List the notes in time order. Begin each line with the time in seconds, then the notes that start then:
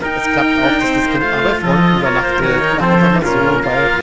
0.00 D#4 A#4 G5
0.61 D4
0.80 C4 C5
1.04 A#3
1.20 A3 F4 F5
1.62 F3 A4 D#5
2.02 A#3 A#4 C#5
2.22 C5
2.41 D#3 F#4 C#5
2.59 D#4
2.79 F3 C4 A4 C5
3.01 C#4
3.10 D#4
3.22 A#2 C#4 F4 A#4
3.57 A#3 F4 A#4 F5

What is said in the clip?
Es klappt auch, dass das Kind mal bei Freunden übernachtet oder einfach mal so bei